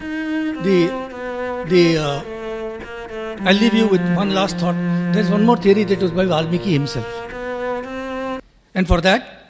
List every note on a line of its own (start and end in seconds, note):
0.00 0.55 D#4
0.55 1.10 C4
1.10 1.66 B3
1.68 1.96 C4
1.96 2.23 A#3
2.23 2.79 A3
2.83 3.09 A#3
3.09 3.37 A3
3.38 3.93 G3
3.93 4.21 F3
4.22 4.48 D#3
4.48 5.60 F3
5.62 6.73 A#2
6.73 7.29 A#3
7.30 7.84 B3
7.84 8.40 C4